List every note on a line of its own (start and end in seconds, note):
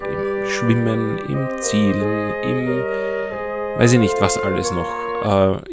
0.00 1.31 G3
0.00 1.98 G4
0.00 1.28 B4
0.00 1.31 D5
1.31 1.62 C4
1.31 2.65 C5
1.31 3.95 D#5
1.62 1.95 A#3
1.98 2.63 G#3
1.98 2.64 G#4
2.63 3.29 G3
2.63 3.30 A#4
2.63 3.30 C#5
3.30 3.97 G#3
3.30 3.96 G#4
3.30 4.61 C5
3.95 4.60 A3
3.95 5.27 F4
3.95 4.61 F5
4.60 5.26 A#3
4.60 5.27 A#4
4.60 5.27 C#5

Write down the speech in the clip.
im Schwimmen, im Zielen, im, weiß ich nicht, was alles noch, äh,